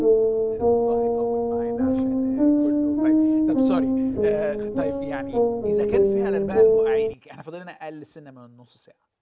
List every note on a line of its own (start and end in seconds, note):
0.00 0.59 A3
0.60 1.78 A#3
1.78 2.37 C4
2.37 2.97 D4
2.97 3.54 D#4
3.54 4.13 C4
4.16 4.74 G#3
4.74 5.33 C#4
5.33 5.62 A#3
5.62 5.91 G#3
5.91 6.51 G3
6.53 7.12 A3